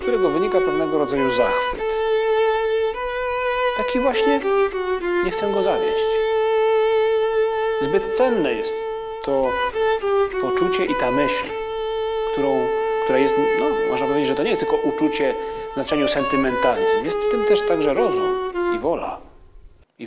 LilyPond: \new Staff \with { instrumentName = "violin" } { \time 4/4 \tempo 4 = 102 fis'2 b'4 a'4~ | a'4 b'2 a'8 g'8 | fis'8 f'8 a'2.~ | a'1 |
b'8 a'8 g'8 fis'4 b'4 a'8~ | a'1~ | a'2. d''8 cis''8 | b'8 a'8 gis'4. fis'4 f'8 | }